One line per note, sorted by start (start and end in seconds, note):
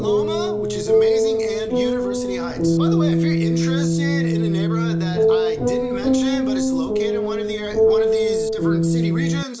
0.00 0.86 G#3
0.86 1.70 A3
1.70 2.56 B3
2.58 5.14 E3
5.14 5.57 A3
5.59 6.02 B3
6.03 6.87 C4
6.87 7.73 G#3
7.74 8.58 A3
8.58 9.43 E3